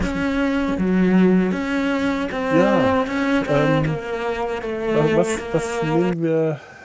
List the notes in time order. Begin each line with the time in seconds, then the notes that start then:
0.02 C#4
0.78 F#3
1.52 C#4
2.31 C4
3.06 C#4
3.45 C4
3.85 A#3
4.62 A3
5.38 A#3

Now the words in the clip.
Ach. Ja, ähm, was, was nehmen wir,